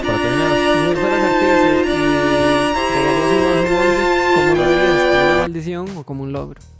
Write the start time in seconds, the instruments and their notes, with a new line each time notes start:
0.00 cello D4, viola F4, violin D5 A#5
0.93 cello D#4, violin C5 A5
1.83 cello D4, violin D5 A#5
2.74 cello E4, viola G4, violin C5
3.65 viola F4, cello F4, violin A5
4.54 cello B3, violin D5 G5